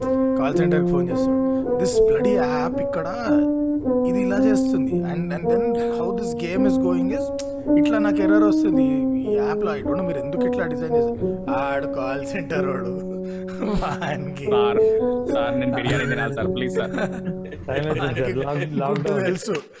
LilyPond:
\new Staff \with { instrumentName = "tuba" } { \time 4/4 \tempo 4 = 110 c'4 f4 c'4 b8 a8 | b4 cis'4 d'4 b4 | c'4 f4 ais2 | c'4 cis'4 d'4 dis'4 |
c'4 gis4 cis'4 b4 | ais8 fis8 cis'2 fis4~ | fis2~ fis8 gis8 a8 b8 | cis'4 cis4 fis2 | }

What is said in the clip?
call సెంటర్కి ఫోన్ చేస్తాడు. దిస్ బ్లడీ యాప్ ఇక్కడ ఇది ఇలా చేస్తుంది. And and then how this game is going is ఇట్లా నాకు ఎర్రర్ వస్తుంది. ఈ- యాప్లో ఐ డోంట్ మీరు ఎందుకు ఇట్లా డిజైన్ చేశారు? ఆడు కాల్ సెంటర్ వాడు. వానికి. సార్ సార్ నేను బిర్యానీ తినాలి సార్ ప్లీజ్ సార్. తెలుసు.